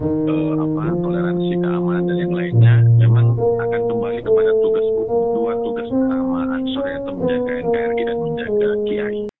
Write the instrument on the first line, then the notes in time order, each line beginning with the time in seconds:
tuba
0.00 D#3
0.84 F3
2.52 A#2
3.37 A#3
4.24 A3
5.08 A#3
5.90 C4
6.75 C#4
7.20 B3
7.62 A#3
8.45 G#3